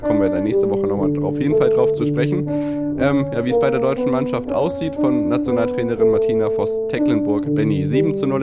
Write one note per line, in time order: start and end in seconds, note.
0.02 0.50 D4
0.50 0.97 G3
0.97 1.47 D3
1.49 1.97 A3
1.97 2.46 D3
2.46 2.95 D4
2.98 3.47 C#4
3.49 3.96 A#3
3.96 4.45 B3
4.47 4.96 C#4
4.96 5.45 D4
5.45 5.95 B3
5.97 6.96 A3
6.96 7.43 D4
7.43 7.91 D3
7.91 8.40 G3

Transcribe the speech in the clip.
kommen wir dann nächste Woche nochmal auf jeden Fall drauf zu sprechen. Ähm, ja, wie es bei der deutschen Mannschaft aussieht von Nationaltrainerin Martina Voss-Tecklenburg. Benny, 7 zu 0